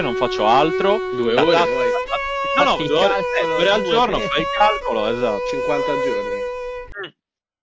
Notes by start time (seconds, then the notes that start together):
0.00 F#4
1.36 B4
2.07 C#5
2.74 B4
4.17 C#5
4.81 B4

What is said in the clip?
non faccio altro. Due ore ta- poi? No, no, due ore, eh, due ore al giorno, fai il calcolo, esatto. 50 giorni.